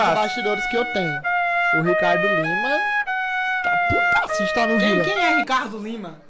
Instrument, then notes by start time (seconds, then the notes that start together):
trumpet
0.00 F#5
1.23 F5
1.85 D#5
2.43 G#5
3.06 F#5
3.63 F5
4.28 D#5
5.16 F5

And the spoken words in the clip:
bastidores que eu tenho. O Ricardo Lima tá putaço de estar no Quem, Vila. quem é Ricardo Lima?